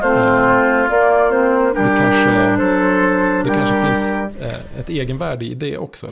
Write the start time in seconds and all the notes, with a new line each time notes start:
0.00 A3 C4 F4 C5
0.88 A#3 D5
1.30 C4 C5
1.71 G3 D4 G4 A#4
2.57 F#3 A4 C5
3.43 G3 G4 A#4